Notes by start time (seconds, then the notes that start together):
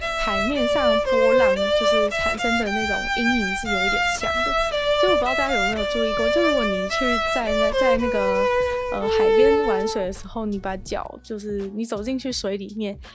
0.00 E5
0.55 D5
1.05 C5
1.56 D5
2.11 E5
2.38 F5
2.66 G5
3.65 F5
4.20 E5
4.71 D5
5.26 E5
5.48 F5
5.76 D5
6.90 E5
7.46 D5
7.72 C5
7.98 B4
9.00 A4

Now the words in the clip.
海面上波浪就是产生的那种阴影是有一点像的。就我不知道大家有没有注意过，就如果你去在那在那个呃海边玩水的时候，你把脚就是你走进去水里面，